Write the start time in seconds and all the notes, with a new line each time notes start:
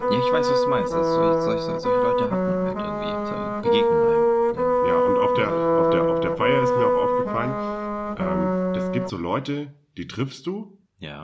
0.00 B3
0.89 E3
1.82 B3
2.29 F#3
2.74 G#3
3.63 A#3
4.56 B3
5.45 E3
6.38 B3
7.24 G#3
8.18 F#3